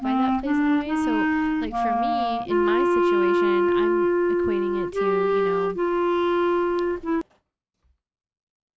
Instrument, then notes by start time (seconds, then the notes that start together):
clarinet
0.00 C4
0.42 D4
0.86 D#4
1.68 A#3
2.46 F4
4.92 G4
5.75 F4
7.03 E4